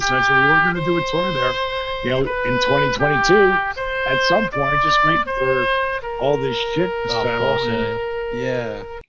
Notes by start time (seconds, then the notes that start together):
0.00 G4
0.74 C5
2.25 B4
2.98 G4
3.76 C5
4.51 D5
5.26 C5
6.02 A#4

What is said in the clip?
So I said, well, we're going to do a tour there, you know, in 2022 at some point, just waiting for all this shit to oh, settle. Course, yeah. yeah.